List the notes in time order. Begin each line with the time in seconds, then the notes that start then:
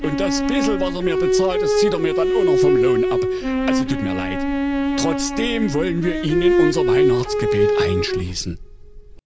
0.00 C#4
1.01 F#4
1.50 G#4
1.97 F#4
3.41 C4
3.86 C#4
6.01 D#4
6.29 F4
6.73 F#4
7.25 G#4
8.07 F#4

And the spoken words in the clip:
Und das bissel, was er mir bezahlt, das zieht er mir dann auch noch vom Lohn ab. Also tut mir leid. Trotzdem wollen wir ihn in unser Weihnachtsgebet einschließen.